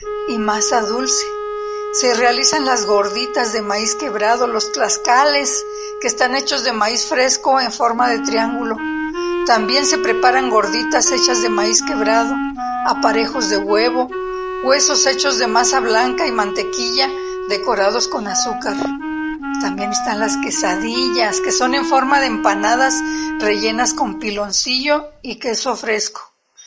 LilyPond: \new Staff \with { instrumentName = "clarinet" } { \time 4/4 \tempo 4 = 79 gis'1~ | gis'1~ | gis'2~ gis'8 cis'4 dis'8 | f'8 fis'4. dis'8 f'4 cis'8~ |
cis'8 b8 cis'8 dis'8 e'8 fis'4.~ | fis'1 | b8 cis'8 dis'8 cis'8 b8 cis'8 dis'8 f'8 | fis'8 e'8 dis'2. | }